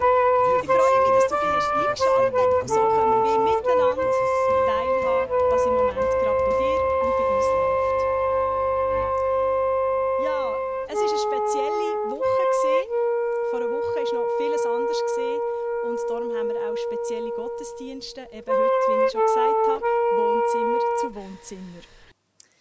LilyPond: \new Staff \with { instrumentName = "saxophone" } { \time 4/4 \tempo 4 = 91 b'4 c''4 d''4 c''8 b'8 | a'4. b'8 c''2 | b'4 c''2.~ | c''1~ |
c''8 gis'2 c''4 ais'8~ | ais'1~ | ais'1 | c''4 a'4 ais'2 | }